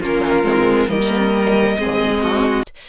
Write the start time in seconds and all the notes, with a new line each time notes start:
0.00 A#3 C#4 F4 A#4
0.43 G#3 C4
0.88 G3 A#3 A#4 D#5
1.78 G#3 C4 G#4
2.22 F#4